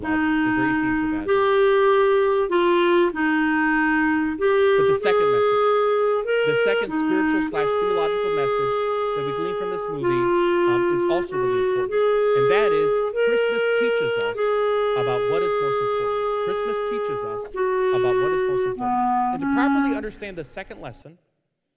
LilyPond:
\new Staff \with { instrumentName = "clarinet" } { \time 4/4 \tempo 4 = 96 dis'2 g'2 | f'4 dis'2 g'4 | gis'2 ais'4 dis'4 | gis'1 |
f'2 fis'4 gis'4~ | gis'4 ais'2 gis'4~ | gis'1 | fis'2 b4 cis'4 | }